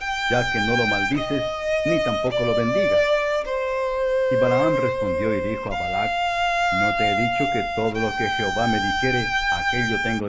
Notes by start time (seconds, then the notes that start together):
0.00 G5
1.16 D#5
2.31 D5
3.45 C5
5.70 F5
7.94 G5